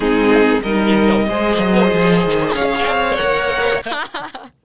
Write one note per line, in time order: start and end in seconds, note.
0.00 0.61 G#3
0.00 0.64 C4
0.00 0.61 D#4
0.00 0.61 G#4
0.61 1.27 G3
0.61 1.28 D#4
0.61 1.25 A#4
0.61 2.54 D#5
1.27 1.58 G#3
1.27 3.18 G#4
1.27 2.55 C5
1.58 1.90 F#3
1.93 2.25 F3
2.25 2.53 D#3
2.53 2.85 C#4
2.53 3.82 C#5
2.53 3.16 F5
2.86 3.18 C4
3.16 3.82 A#3
3.16 3.81 A#4
3.16 3.80 F#5